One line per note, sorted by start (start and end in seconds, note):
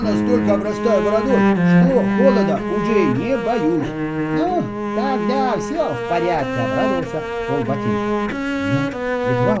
0.01 0.64 G#2
0.64 1.28 G#3
1.28 1.56 G3
1.56 1.88 F3
1.93 2.56 G3
2.58 3.15 G#3
3.15 3.79 A#3
3.85 4.47 D#3
4.47 5.75 G#3
5.75 6.39 A#3
6.39 7.03 C4
7.03 7.65 A#3
7.65 8.29 G#3
8.31 8.92 C#4
8.92 9.55 B3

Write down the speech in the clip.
настолько обрастаю бородой, что холода уже не боюсь». «Ну, тогда все в порядке»,— обрадовался полботинка. Но едва